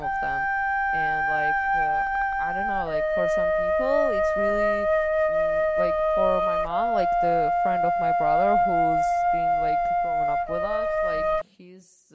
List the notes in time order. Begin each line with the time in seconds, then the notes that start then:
0.00 G5
2.86 D#5
6.68 F5
10.46 D#5